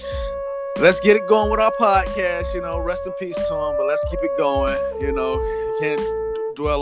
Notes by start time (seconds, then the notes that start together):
0.00 C#5
3.31 D5
4.11 C#5
4.91 A4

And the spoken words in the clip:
let's get it going with our podcast. You know, rest in peace to him, but let's keep it going. You know, can't dwell